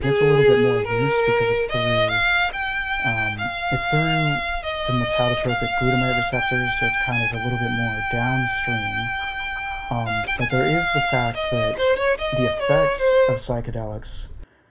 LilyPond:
\new Staff \with { instrumentName = "violin" } { \time 4/4 \tempo 4 = 143 gis'2 ais'2 | dis''4 f''4 g''2 | f''2. dis''4~ | dis''4 f''2 g''4~ |
g''4 gis''8 g''2~ g''8~ | g''1 | f''8 g''16 gis''16 f''2 dis''4 | c''8 cis''8 dis''4 cis''4 c''4 | }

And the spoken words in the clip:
gets a little bit more loose because it's through um, it's through the metabotropic glutamate receptors, so it's kind of a little bit more downstream. Um, but there is the fact that the effects of psychedelics